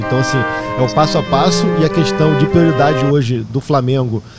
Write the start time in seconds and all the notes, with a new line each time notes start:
0.00 C4 D#4 G4 C5
0.28 A#3
0.62 G#3 C5
0.93 G3
1.25 F3 G#4 D5
1.85 G3 G4 B4
2.49 C4 C5 D#5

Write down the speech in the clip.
Então, assim, é o passo a passo e a questão de prioridade hoje do Flamengo,